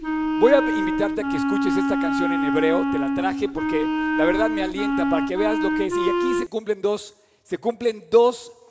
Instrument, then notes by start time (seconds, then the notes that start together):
clarinet
0.00 D#4
1.17 C#4
3.53 D#4
4.73 C#4
5.32 D#4
5.87 F4